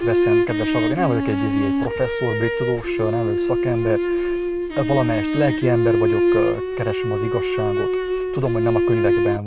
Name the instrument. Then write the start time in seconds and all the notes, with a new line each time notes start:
viola
0.00 F4
0.47 D#4
0.95 C#4
1.86 A#4
2.83 F4
4.70 D#4
5.61 F4
6.54 F#4
8.46 F4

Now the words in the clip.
veszem, kedves hallgatók, én nem vagyok egy, egy professzor, brit tudós, nem vagyok szakember, valamelyest lelki ember vagyok, keresem az igazságot. Tudom, hogy nem a könyvekben